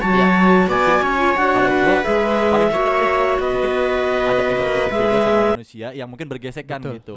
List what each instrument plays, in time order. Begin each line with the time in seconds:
0.00 cello F#3, clarinet F#4 A5, viola C#5
0.67 cello B3, viola D5, clarinet G#5
1.01 cello C#4, viola C#5
1.17 clarinet F4
1.36 cello D4, clarinet F#4 F#5
1.67 viola B4
2.02 cello G#3, clarinet G#4 E5
2.71 cello A#3, clarinet F#4, viola C#5
3.39 cello B3, viola B4, clarinet D#5
4.55 cello A#3
4.89 cello G#3, clarinet G#4 E5